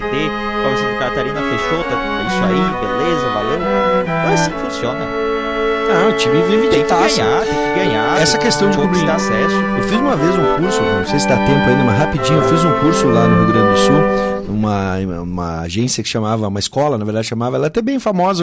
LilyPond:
<<
  \new Staff \with { instrumentName = "oboe" } { \time 4/4 \tempo 4 = 133 dis''2. e''4 | fis''4. e''8 dis''2 | e''4 g''4 e''2~ | e''1~ |
e''8 fis''2. d''8~ | d''2~ d''8 e''4 fis''8~ | fis''8 g''2~ g''8 e''4~ | e''4 d''2. | }
  \new Staff \with { instrumentName = "viola" } { \time 4/4 c''2. cis''4~ | cis''4 b'8 ais'8 b'2~ | b'2. a'4~ | a'1~ |
a'2.~ a'8 b'8~ | b'2~ b'8 g'4 a'8~ | a'8 b'2~ b'8 g'4 | a'2 g'2 | }
  \new Staff \with { instrumentName = "trombone" } { \time 4/4 gis'1 | cis'4 fis'2. | b4 e'8 d'8 cis'2~ | cis'1~ |
cis'8 d'2.~ d'8~ | d'8 g'4. f'8 e'8 d'8 c'8~ | c'8 d'2~ d'8 c'4~ | c'2 b2 | }
  \new Staff \with { instrumentName = "cello" } { \time 4/4 gis2. cis'8 b8 | ais8 gis8 fis4 b4. a8 | g8 fis8 e4 a2~ | a1~ |
a8 d'2 d4 g8~ | g2~ g8 c'8 b8 a8~ | a8 g2~ g8 c'8 b8 | a8 g8 f4 g2 | }
>>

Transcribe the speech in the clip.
D, Copa Santa Catarina fechou, tá isso aí, beleza, valeu. Então é assim que funciona. Ah, o time vive tem de taça. Tem que ganhar, tem que ganhar. Eu, essa questão de cobrir acesso. Eu fiz uma vez um curso, não sei se dá tempo ainda, mas rapidinho, eu fiz um curso lá no Rio Grande do Sul, numa uma agência que chamava, uma escola, na verdade chamava, ela é até bem famosa